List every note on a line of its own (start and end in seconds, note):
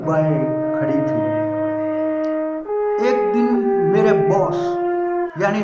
0.02 2.65 D#4
2.65 3.53 G#4
3.53 4.41 G4
4.43 5.30 F4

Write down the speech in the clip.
बाए खड़ी थी। एक दिन मेरे बॉस, यानी